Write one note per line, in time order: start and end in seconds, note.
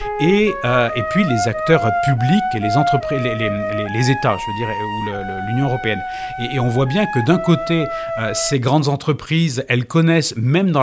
0.00 0.41 G#4
0.45 0.86 C#5
0.86 1.28 D#5
1.28 1.49 F5
1.50 1.72 D#5
1.72 2.15 F5
2.15 2.58 F#5
2.60 3.00 F5
3.00 3.85 D#5
3.85 4.26 G#5
4.26 5.11 A#5
5.11 6.83 F#5
6.84 7.27 G#5
7.28 8.55 E5